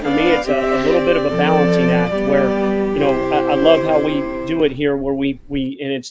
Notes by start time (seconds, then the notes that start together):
0.00 B3 D4 D5 F5
0.43 C4 G4 E5
0.89 D5
1.29 F3 A4
2.10 G3 B3 G4
2.96 C3 E4 C5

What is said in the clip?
for me, it's a, a little bit of a balancing act where you know, I, I, love how we do it here, where we we and it's